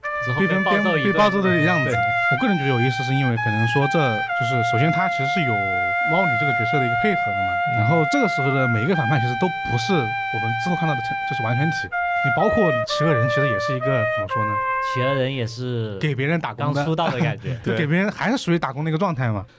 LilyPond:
\new Staff \with { instrumentName = "trumpet" } { \time 4/4 \tempo 4 = 126 d''2. dis''4 | f''4 g''2 gis''4 | g''4 f''2.~ | f''1~ |
f''2~ f''8. g''4~ g''16~ | g''1~ | g''4 f''4 dis''4 d''4~ | d''4 dis''4 c''2 | }